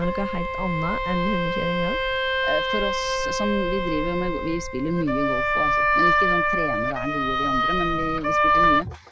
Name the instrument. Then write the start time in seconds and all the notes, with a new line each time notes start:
oboe
0.00 C5
5.06 D5
6.94 D#5
8.22 D5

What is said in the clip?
med noe helt annet enn hundekjøring òg? Eh, for oss som vi driver med Vi spiller mye golf òg, altså. Men ikke sånn trener og er gode, vi andre, men vi, vi spiller mye.